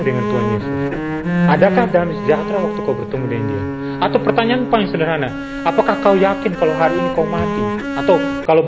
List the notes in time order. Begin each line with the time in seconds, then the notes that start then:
0.00 G#3
0.60 C#3
0.95 D#3
1.24 F3
1.56 F#3
1.88 G#3
3.13 C#3
5.28 C#4
6.54 C4
7.16 G#3
7.80 C#4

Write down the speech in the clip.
dengan Tuhan Yesus? Adakah damai sejahtera waktu kau bertemu dengan dia? Atau pertanyaan paling sederhana, apakah kau yakin kalau hari ini kau mati? Atau kalau